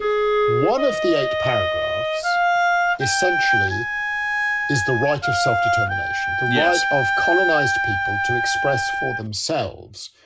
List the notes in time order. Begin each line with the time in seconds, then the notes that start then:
0.00 G#4
0.76 D#5
2.22 F5
2.99 G5
3.69 G#5
5.21 F5
5.88 G5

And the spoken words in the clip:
One of the eight paragraphs essentially is the right of self determination, the Yes. right of colonized people to express for themselves